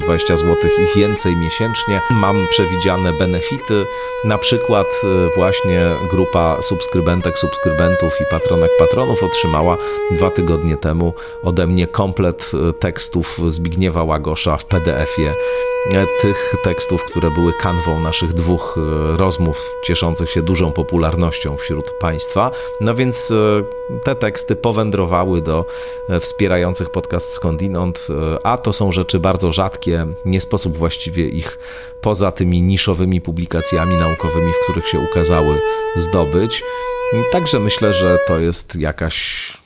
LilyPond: \new Staff \with { instrumentName = "violin" } { \time 4/4 \tempo 4 = 50 gis'4 ais'2 b'4~ | b'2 cis''4 b'8 ais'8 | gis'4 ais'2.~ | ais'16 b'2 ais'4 b'8.~ |
b'1~ | b'1~ | b'1 | cis''8 b'8 a'4. b'4 cis''8 | }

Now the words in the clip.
20 zł i więcej miesięcznie, mam przewidziane benefity, na przykład y, właśnie grupa subskrybentek, subskrybentów i patronek, patronów otrzymała dwa tygodnie temu ode mnie komplet y, tekstów Zbigniewa Łagosza w PDF-ie tych tekstów, które były kanwą naszych dwóch e, rozmów, cieszących się dużą popularnością wśród państwa. No więc e, te teksty powędrowały do wspierających podcast skądinąd, a to są rzeczy bardzo rzadkie, nie sposób właściwie ich poza tymi niszowymi publikacjami naukowymi, w których się ukazały, zdobyć. Także myślę, że to jest jakaś,